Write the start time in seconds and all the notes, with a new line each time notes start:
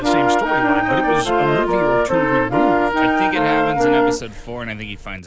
0.00 D4 F4 A#4 F5
0.42 D#4 G5
0.62 D4
0.83 C4 D#5
1.03 A#3 D5
1.23 A3 F4 C5 F5
1.46 D#5
1.66 A#3 A#4 D5
2.07 C4 D#4 A4 C5
2.49 D4 F4 A#4 F5
2.92 D#4 G5
3.33 A3 C5 F5
3.75 A#3 D4 A#4